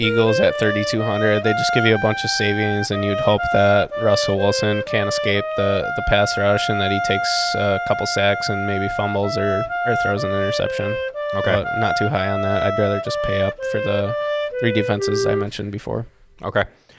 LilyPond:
\new Staff \with { instrumentName = "clarinet" } { \time 4/4 \tempo 4 = 124 ais'8 c''8 d''4 dis''4 f''4 | g''2 dis''4 f''4 | d''4 c''4 d''4 dis''4 | f''1~ |
f''2. e''4 | f''4 d''4 c''4 d''4 | f''4 e''2 d''4 | c''4 d''4 b'4 g'4 | }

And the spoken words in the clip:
Eagles at 3,200. They just give you a bunch of savings, and you'd hope that Russell Wilson can't escape the, the pass rush and that he takes a couple sacks and maybe fumbles or, or throws an interception. Okay. But not too high on that. I'd rather just pay up for the three defenses I mentioned before. Okay.